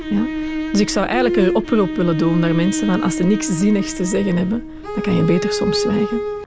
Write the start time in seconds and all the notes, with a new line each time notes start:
0.00 D#4
1.11 F4
1.63 D#4
4.83 G#4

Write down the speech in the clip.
Ja? Dus ik zou eigenlijk een oproep willen doen naar mensen van als ze niks zinnigs te zeggen hebben, dan kan je beter soms zwijgen.